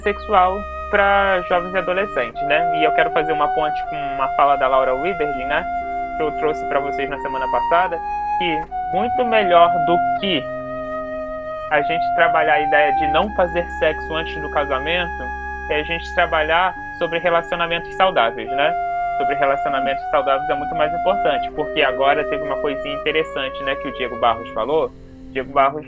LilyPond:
\new Staff \with { instrumentName = "flute" } { \time 4/4 \tempo 4 = 78 dis''2. f''4 | fis''4 f''2.~ | f''4~ f''16 ais''4 gis''4 fis''8.~ | fis''16 f''4 dis''2 f''8.~ |
f''16 g''4 gis''2~ gis''8.~ | gis''1 | f''2 fis''4 f''4 | dis''2 cis''2 | }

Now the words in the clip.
sexual para jovens e adolescentes, né? E eu quero fazer uma ponte com uma fala da Laura Wibergen, né? Que eu trouxe para vocês na semana passada, que muito melhor do que a gente trabalhar a ideia de não fazer sexo antes do casamento, é a gente trabalhar sobre relacionamentos saudáveis, né? Sobre relacionamentos saudáveis é muito mais importante, porque agora teve uma coisinha interessante, né, que o Diego Barros falou. Diego Barros